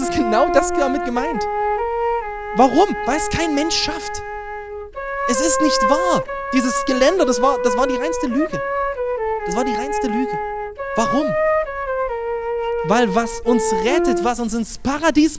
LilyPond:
\new Staff \with { instrumentName = "flute" } { \time 4/4 \tempo 4 = 134 f'2~ f'8 ais'8 gis'4 | ais'4 gis'2.~ | gis'2. cis''4 | c''2 cis''2 |
b'2~ b'8 cis''16 dis''16 cis''4 | b'8 a'8 gis'2. | cis''4 dis''4 cis''8 c''8 ais'4~ | ais'2 a'4 f'4 | }